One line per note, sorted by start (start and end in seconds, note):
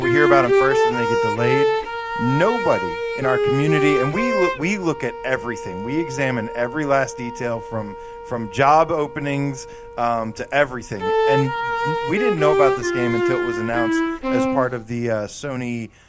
0.01 0.47 F4
0.47 0.68 G4
0.68 0.91 A4
0.91 1.37 A#4
1.37 1.83 A4
1.84 3.21 A#4
3.21 3.66 G#4
3.66 4.12 G4
4.13 4.58 C5
4.58 10.99 A#4
10.99 11.44 A4
11.44 12.13 A#4
12.14 12.37 G#4
12.38 12.81 G4
12.81 13.73 F4
13.73 14.19 E4
14.22 14.68 C4